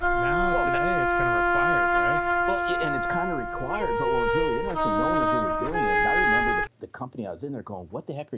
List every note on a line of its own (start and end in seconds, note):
0.00 3.79 F4
3.79 4.73 A#4
4.73 5.68 D#4
5.73 6.67 G#4